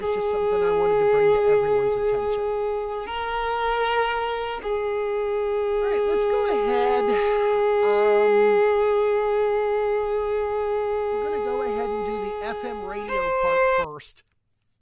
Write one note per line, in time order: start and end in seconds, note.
0.00 3.06 G#4
3.06 4.60 A#4
4.63 13.08 G#4
13.08 13.85 C5